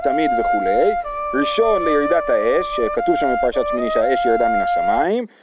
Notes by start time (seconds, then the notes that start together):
0.00 F5
1.03 D5
2.96 F5
3.53 D5
3.77 D#5
4.01 F5